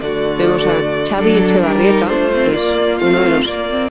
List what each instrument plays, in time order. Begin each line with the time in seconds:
0.00 cello D3, viola A3, violin F#4 D5
1.17 cello F#3, viola D4, violin A4
1.61 cello G3, violin G4 A#4
1.84 viola D#4
2.06 cello A3, viola D4, violin F4 C5
2.33 viola C4
2.52 viola A#3, cello A#3, violin D5
2.98 cello A3, viola C4, violin F5
3.45 cello A#3, viola A#3, violin D5
3.70 viola C4